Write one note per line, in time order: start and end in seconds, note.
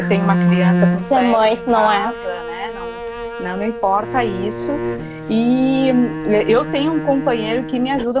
0.00 0.99 F3
0.99 3.99 A#3
4.00 4.98 A#2
4.98 7.98 D#3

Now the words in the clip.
tem uma criança com febre mãe, em não é. casa, é. né? Não, não, não importa isso. E eu tenho um companheiro que me ajuda